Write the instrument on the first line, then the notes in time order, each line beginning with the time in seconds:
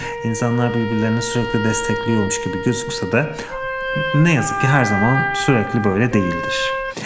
oboe
0.01 A#4
3.50 C5
4.35 G4
6.11 C5